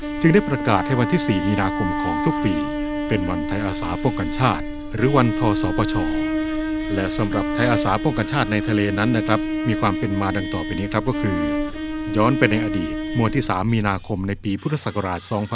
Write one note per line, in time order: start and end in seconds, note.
0.00 4.97 D4
4.97 7.30 D#4
7.30 7.89 D4
7.94 11.11 D#4
11.11 11.70 D4
11.74 13.51 D#4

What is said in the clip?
จึงได้ประกาศให้วันที่ 4 มีนาคมของทุกปี เป็นวันไทยอาสาป้องกันชาติ หรือวันทสปชและสำหรับไทยอาสาป้องกันชาติในทะเลนั้นนะครับ มีความเป็นมาดังต่อไปนี้ครับก็คือ ย้อนไปในอดีตมวลที่ 3 มีนาคมในปีพุทธศักราช